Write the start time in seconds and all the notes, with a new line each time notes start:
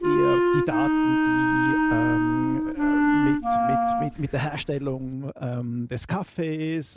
0.00 F4
0.67 D#4
2.74 D4
3.40 A#3